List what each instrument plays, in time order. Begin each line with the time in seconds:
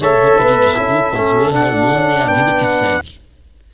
0.00 tuba A3, trombone A4, horn C#5, trumpet E5
0.38 tuba B3, horn B4
0.74 tuba C#4, trombone E4, horn A4
1.14 tuba A3, trombone C#4
1.51 tuba D4, trombone D4, trumpet F#5
1.91 tuba C#4
2.27 tuba B3, horn B4, trumpet G5
2.64 trumpet F#5